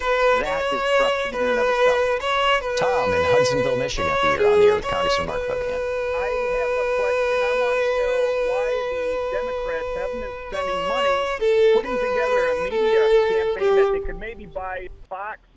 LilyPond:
\new Staff \with { instrumentName = "violin" } { \time 4/4 \tempo 4 = 137 b'4 cis''2 b'4~ | b'4 cis''4 b'2~ | b'4 cis''4 gis'4 cis''4 | b'1~ |
b'1~ | b'1 | cis''2 a'4 b'4~ | b'4 a'2 g'4 | }